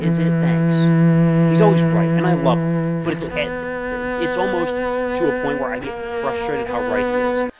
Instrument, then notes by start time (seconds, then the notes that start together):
cello
0.00 E3
3.30 B3
5.84 A#3
6.66 B3